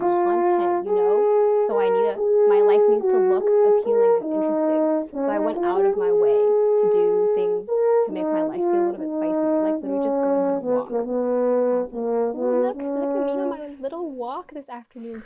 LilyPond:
\new Staff \with { instrumentName = "horn" } { \time 4/4 \tempo 4 = 141 f'2 gis'2 | ais'4 gis'2 fis'4 | gis'4 ais'4 dis'2 | cis'8 dis'8 f'8 g'8 gis'2~ |
gis'2 ais'4 dis'4 | f'4 dis'2 cis'4~ | cis'4 b8 ais8 b2 | ais4 b4 cis'2 | }